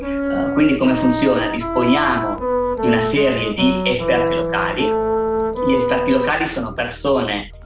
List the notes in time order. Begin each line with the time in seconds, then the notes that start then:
0.00 C#4
0.83 D#4
1.59 E4
2.38 B3
2.76 A3
3.14 G#3
3.56 F#3
3.98 E3
4.76 A3
5.54 B3